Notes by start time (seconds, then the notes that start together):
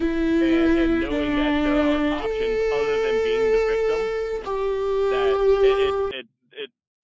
0.00 E4
1.10 D4
2.20 A4
4.44 G4